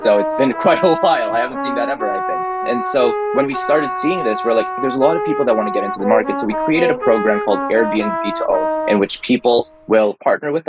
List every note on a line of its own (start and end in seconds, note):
0.00 0.50 D#4
0.50 1.50 E4
1.51 1.99 C#4
1.99 2.98 F#4
2.98 3.48 G#4
3.52 5.00 F#4
5.00 5.48 G#4
5.48 5.98 F#4
6.01 6.22 B3
6.22 6.47 C#4
6.51 6.73 D#4
6.73 6.98 B3
7.01 7.48 G#4
7.48 7.73 C#4
7.74 7.99 D#4
7.99 8.49 E4
8.52 9.02 D#4